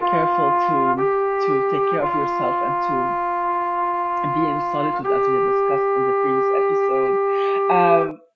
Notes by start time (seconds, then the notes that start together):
0.00 F4
0.97 G4
2.01 F4
5.03 G4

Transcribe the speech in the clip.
careful to, to take care of yourself and to be in solitude as we had discussed in the previous episode. Um,